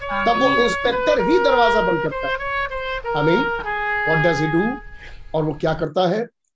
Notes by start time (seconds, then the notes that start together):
0.00 C#5
0.91 B4
1.17 A#4
2.10 C5
2.38 C#5
2.70 C5
3.04 A#4
3.64 G#4